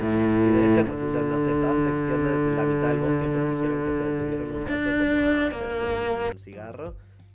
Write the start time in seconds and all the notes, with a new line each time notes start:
0.00 A2
0.86 D3
4.67 D4
5.51 A#3